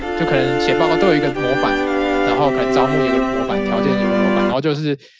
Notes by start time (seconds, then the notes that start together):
0.00 D4 F4 A4 F5
1.33 B3 D4 G4 G5
1.86 F5
2.40 C4 E5
3.48 G3 B3 D5
4.02 F4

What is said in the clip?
就可能写报告都有一个模板，然后可能招募有个模板，条件有个模板，然后就是